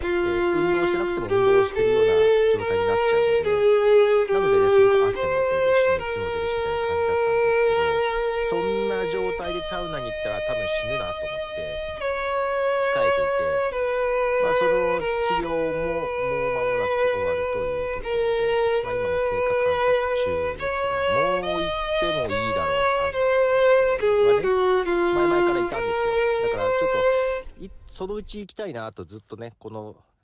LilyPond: \new Staff \with { instrumentName = "violin" } { \time 4/4 \tempo 4 = 70 f'4. g'8 a'4 ais'4 | gis'4 g'4 c''4 ais'4~ | ais'2. dis''4~ | dis''2 cis''2 |
b'4. ais'8 b'2~ | b'4 ais'4 b'2 | cis''4 dis''4 cis''4 c''4 | gis'8 fis'8 f'4 ais'4 c''4 | }